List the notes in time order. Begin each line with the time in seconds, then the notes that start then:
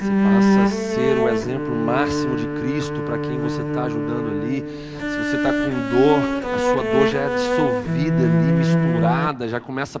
0.00 G3
0.70 A3
1.43 D3
4.99 D4
5.72 C#4
6.42 B3
6.78 A3
7.12 B3
7.86 E3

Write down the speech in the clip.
você passa a ser o exemplo máximo de Cristo para quem você está ajudando ali. Se você está com dor, a sua dor já é dissolvida ali, misturada, já começa